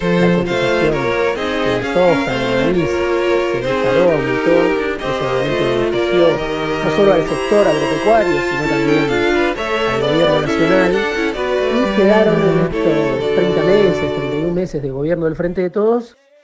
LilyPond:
<<
  \new Staff \with { instrumentName = "violin" } { \time 4/4 \tempo 4 = 132 c''4 f''4 cis''4 dis''4 | f''2 cis''2 | c''4 ais'2 dis''4~ | dis''4 d''4 dis''2 |
ais''2 a''4. g''8 | f''4 e''4 d''4 e''4 | fis''4 d''2. | cis''4 d''2. | }
  \new Staff \with { instrumentName = "violin" } { \time 4/4 a'4 c''4 ais'4 gis'4~ | gis'8 ais'8 c''4 ais'2 | gis'4 g'2 c''4~ | c''4 ais'2. |
c''2. a'4~ | a'8 b'8 cis''4 d''4 a'4~ | a'4 b'4. a'8 g'4 | a'1 | }
  \new Staff \with { instrumentName = "viola" } { \time 4/4 f'2. dis'4 | cis'4 c'4 f'2 | dis'2. g'4 | f'2 g'2~ |
g'2 f'4 e'4 | f'4 a'4. g'8 e'4 | d'8 e'8 fis'4 g'4. fis'8 | e'4 fis'2. | }
  \new Staff \with { instrumentName = "cello" } { \time 4/4 f4 a4 ais4 c'4 | cis'4 a4 ais2 | c'8 cis'8 dis'4. d'8 c'8 ais8 | a4 ais4 dis2 |
e'2 f'4 cis'4 | d'4 a4 b4 cis'4 | d'8 cis'8 b8 a8 g4 e4 | a4 d2. | }
>>